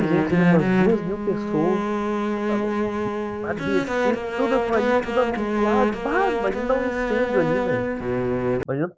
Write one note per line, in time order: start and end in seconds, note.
0.00 0.30 D#3
0.30 0.59 F3
0.59 0.89 F#3
0.90 3.58 G#3
3.58 3.87 C#4
3.87 4.14 B3
4.14 4.73 A#3
4.73 5.03 B3
5.03 5.33 A#3
5.36 5.93 G#3
5.93 6.52 A#3
6.53 8.00 B3
8.00 8.59 B2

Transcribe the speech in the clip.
de gente ali, umas duas mil pessoas, Tá louco? pra descer tudo ali, tudo amontoado. Bah, imagina dar um incêndio ali, velho. Imagina